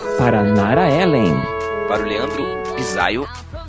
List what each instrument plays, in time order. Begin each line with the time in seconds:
0.00 tuba G#3, trombone E4, horn B4, trumpet B4
0.69 tuba A3, horn A4, trumpet C#5
1.70 tuba G#3
2.40 tuba F#3, trombone F#4
2.73 trumpet D5